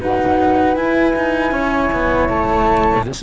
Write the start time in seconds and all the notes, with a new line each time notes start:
0.00 D#4 F#4 B4 F#5
0.74 E4 G#5
1.16 D#4
1.51 C#4 C#5
1.92 B3
2.29 A3 A5